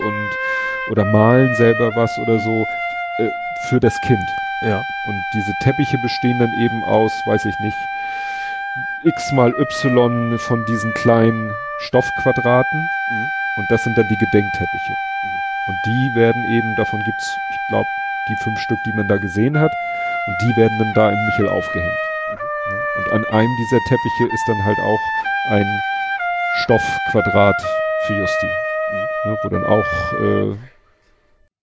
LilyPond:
\new Staff \with { instrumentName = "trumpet" } { \time 4/4 \tempo 4 = 63 c''4 dis''4 f''2 | g''1~ | g''4. f''8 dis''8 d''4.~ | d''8 g''2.~ g''8~ |
g''1~ | g''8 f''4 g''8 f''8 dis''4 d''8~ | d''8 ais''4 a''4 g''4 f''8 | g''8 f''8 dis''2 d''4 | }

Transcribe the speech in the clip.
und oder malen selber was oder so äh, für das Kind. Ja. Und diese Teppiche bestehen dann eben aus, weiß ich nicht, x mal y von diesen kleinen Stoffquadraten. Mhm. Und das sind dann die Gedenkteppiche. Mhm. Und die werden eben, davon gibt's, ich glaube, die fünf Stück, die man da gesehen hat. Und die werden dann da im Michel aufgehängt. Mhm. Ne? Und an einem dieser Teppiche ist dann halt auch ein Stoffquadrat für Justi. Mhm. Ne? Wo dann auch äh,